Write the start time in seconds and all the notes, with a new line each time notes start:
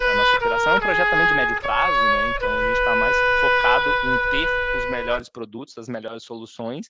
0.00 B4
0.40 A#4
0.80 G#4
1.63 C#5
2.40 B4